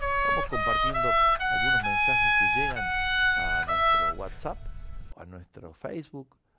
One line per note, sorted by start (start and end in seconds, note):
0.00 0.45 C#5
0.52 0.93 D#5
0.93 1.38 E5
1.39 1.83 F#5
1.83 2.74 G#5
2.75 3.66 F#5
3.67 4.12 E5